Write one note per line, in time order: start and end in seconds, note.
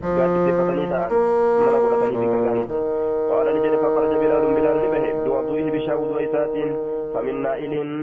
0.01 1.08 F3
1.08 2.12 A#3
2.12 2.65 A#2
2.68 7.76 D#3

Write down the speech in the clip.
gaaddiseeffatanii ta'an mana godhatanii bika gahaniti قال نجد فخرج بلال بلال نبه بوضوئه بشاود وإساتين فمن نائل